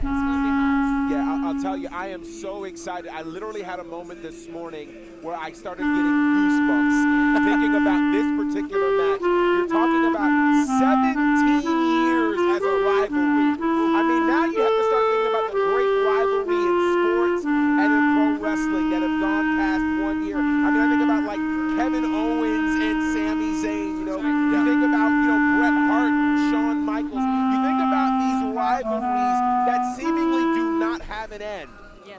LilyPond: \new Staff \with { instrumentName = "clarinet" } { \time 4/4 \tempo 4 = 62 cis'2 e'2~ | e'2 d'2~ | d'4 g'8 f'8 e'8 d'8 c'8 d'8 | e'8. f'16 g'8 d'8 e'4 a'4 |
g'4 f'4 d'4 dis'4~ | dis'4 d'4 dis'2~ | dis'4 d'2. | c'4. b16 a16 b4 e'4 | }